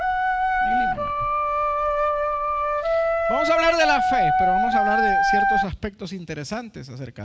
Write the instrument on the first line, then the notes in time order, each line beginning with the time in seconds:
flute
0.00 F#5
0.96 D5
2.83 E5
3.78 F#5
4.71 G5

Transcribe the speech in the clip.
ni limonada. Vamos a hablar de la fe, pero vamos a hablar de ciertos aspectos interesantes acerca